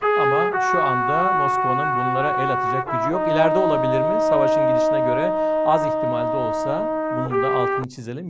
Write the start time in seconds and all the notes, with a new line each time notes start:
0.02 G#4
0.52 F#4
2.86 E4
3.12 D#4
7.30 G4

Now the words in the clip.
Ama şu anda Moskova'nın bunlara el atacak gücü yok. İleride olabilir mi? Savaşın gidişine göre az ihtimalde olsa bunun da altını çizelim.